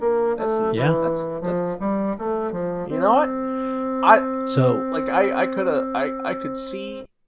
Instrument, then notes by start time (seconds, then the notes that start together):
bassoon
0.00 A#3
0.37 A3
0.76 E3
1.41 F3
1.79 G3
2.18 A3
2.51 F3
2.88 C4